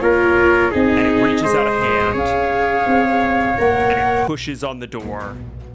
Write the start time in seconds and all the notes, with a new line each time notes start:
0.00 A#3 F4 A#4 C#5
0.71 C4 D#4 G#4 D#5
1.42 G#3 G#4 C5
2.12 C#4 C#5 F5
2.86 C4
3.57 A#3 A#4 F#5